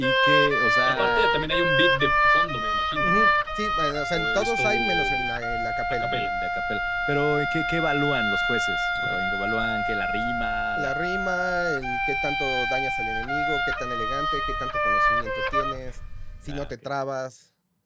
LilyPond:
\new Staff \with { instrumentName = "oboe" } { \time 4/4 \tempo 4 = 122 c''4 d''4 ais'4 c''4 | d''4 dis''4 d''4 dis''4 | f''4 g''2 f''4~ | f''1~ |
f''1~ | f''1 | g''2. f''4 | dis''2 d''4 c''8 d''16 dis''16 | }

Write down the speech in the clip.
Y que, o sea. aparte también hay un beat de fondo, me imagino. Sí, bueno, o sea, en todos hay menos en la, capela. De capela. Pero ¿qué, ¿qué, evalúan los jueces? ¿En qué evalúan que la rima? La... rima, el qué tanto dañas al enemigo, qué tan elegante, qué tanto conocimiento tienes, si no ah, te trabas,